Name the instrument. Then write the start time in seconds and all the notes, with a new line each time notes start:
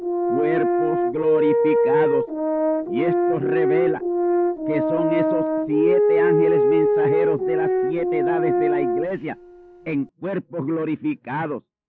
horn
0.00 F4
1.15 A#4
2.27 D#4
2.85 F4
3.39 F#4
4.00 F4
4.55 D#4
5.69 G#4
7.38 F#4
7.96 F4